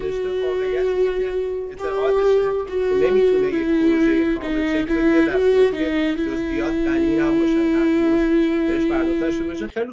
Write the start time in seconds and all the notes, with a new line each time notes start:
0.00 F#4
1.78 G4
2.68 F#4
3.51 E4
4.42 D#4
4.88 E4
5.30 F#4
5.72 D#4
6.16 E4